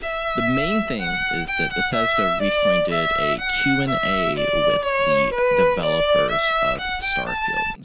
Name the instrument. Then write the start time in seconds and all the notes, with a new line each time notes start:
violin
0.02 E5
0.98 F#5
1.47 G5
1.70 F#5
1.92 E5
2.40 D5
2.90 E5
3.38 F#5
3.87 E5
4.36 D5
4.82 C#5
5.31 B4
5.82 D5
6.28 E5
6.78 F#5
7.01 G5
7.26 A5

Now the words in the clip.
The main thing is that Bethesda recently did a Q&A with the developers of Starfield.